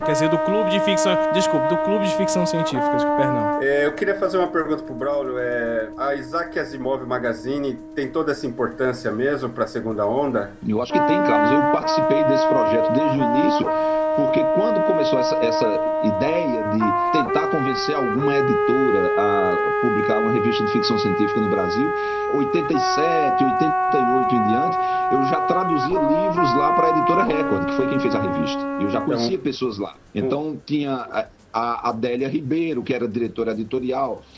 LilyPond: \new Staff \with { instrumentName = "trombone" } { \time 4/4 \tempo 4 = 66 dis'2. d'4 | dis'1~ | dis'1 | d'4 dis'4. d'8 dis'4~ |
dis'2~ dis'8 f'8 g'4 | gis'1~ | gis'4 fis'2.~ | fis'8 dis'8 f'4 cis'2 | }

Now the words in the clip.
Quer dizer, do Clube de Ficção... Desculpa, do Clube de Ficção Científica, perdão. É, eu queria fazer uma pergunta pro Braulio. É, a Isaac Asimov Magazine tem toda essa importância mesmo para a segunda onda? Eu acho que tem, Carlos. Eu participei desse projeto desde o início porque quando começou essa, essa ideia de tentar convencer alguma editora a publicar uma revista de ficção científica no Brasil, 87, 88 em diante, eu já traduzia livros lá para a editora Record, que foi quem fez a revista. E eu já conhecia então, pessoas lá. Então tinha a Adélia Ribeiro, que era diretora editorial,